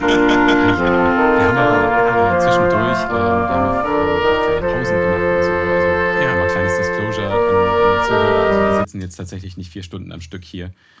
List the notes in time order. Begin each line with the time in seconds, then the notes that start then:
0.00 A#2 D4 F4 A#4
0.76 F3 C4 A4
1.15 D#3
1.53 D3 A#3 A#4
1.91 A#2
2.29 F3 C5
2.70 A3
3.07 A#2 A#3 D5
3.47 C3
3.82 D3 F4 A#4
4.21 D#3
4.60 F3 A4 C5
7.28 A#3 A#4 D5
8.07 A3 G4 D#5
8.47 G3